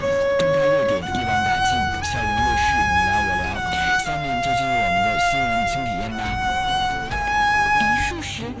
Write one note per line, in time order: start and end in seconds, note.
0.00 1.01 C#5
1.01 2.02 F#5
2.02 3.54 G#5
3.54 4.04 F#5
4.04 6.08 F5
6.11 7.10 F#5
7.10 8.12 G#5